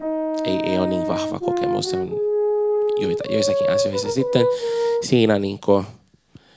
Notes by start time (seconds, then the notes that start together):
0.00 D#4
1.41 F4
1.84 F#4
2.07 G#4
3.23 C#5
3.91 B4
4.04 A#4
4.18 B4
4.59 A#4